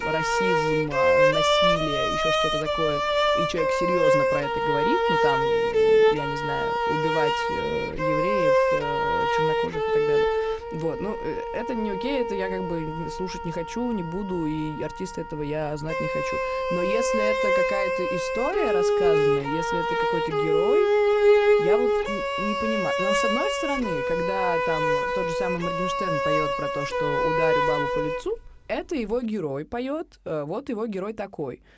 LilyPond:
\new Staff \with { instrumentName = "violin" } { \time 4/4 \tempo 4 = 68 ais'4 c''8 d''8 dis''4 d''4 | c''4 ais'4. a'8 ais'4~ | ais'4 c''4 ais'4 a'4 | ais'1~ |
ais'2 c''2~ | c''4 gis'4 ais'4 gis'4~ | gis'4 cis''2 b'4~ | b'4 cis''4. b'4. | }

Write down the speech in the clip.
расизм, насилие, еще что-то такое, и человек серьезно про это говорит, ну там, э, я не знаю, убивать э, евреев, э, чернокожих и так далее. Вот, ну э, это не окей, это я как бы слушать не хочу, не буду, и артиста этого я знать не хочу. Но если это какая-то история рассказанная, если это какой-то герой, я вот не понимаю. Потому что, с одной стороны, когда там тот же самый Моргенштерн поет про то, что ударю бабу по лицу, это его герой поет, э, вот его герой такой.